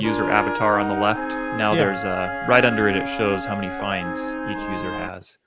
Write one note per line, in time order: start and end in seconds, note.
0.00 0.57 D4
0.00 0.57 F4
0.00 1.15 A#4
0.00 0.58 G#5
0.57 1.13 D#4
0.57 1.70 D#4
0.57 1.14 F#5
1.14 1.69 C4
1.14 4.53 G#4
1.14 1.70 G#5
1.69 2.82 C#4
1.69 3.98 C#4
1.69 3.69 F5
2.86 3.40 C#3
3.40 3.96 C#4
3.69 3.83 F#5
3.86 3.99 F5
3.98 4.55 C4
3.98 5.09 D#4
3.98 5.09 G#5
4.53 5.09 G#3
4.53 5.09 C5